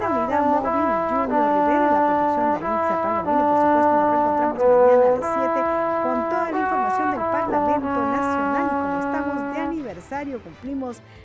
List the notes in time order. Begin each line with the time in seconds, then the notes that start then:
0.00 E4
0.29 D4
0.64 E4
1.30 D4
2.60 E4
3.24 D4
4.55 B3
5.21 E4
6.52 F#4
7.16 E4
7.50 D4
7.81 C#4